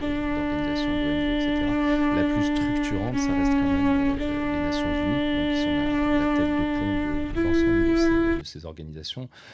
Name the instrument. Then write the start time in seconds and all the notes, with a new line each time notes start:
viola
0.00 D4
3.12 C#4
4.18 D4
7.34 E4